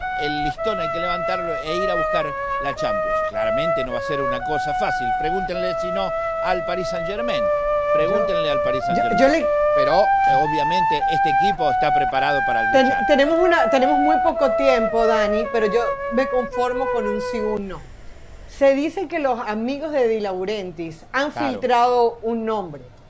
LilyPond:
\new Staff \with { instrumentName = "flute" } { \time 4/4 \tempo 4 = 109 fis''4 e''2 dis''4 | cis''4 dis''4 e''4 cis''4 | fis''2 e''2~ | e''4 d''2. |
f''4 d''4 g''4 a''4 | g''4 fis''4 g''2 | e''4 fis''4 e''4 dis''4 | cis''2 b'2 | }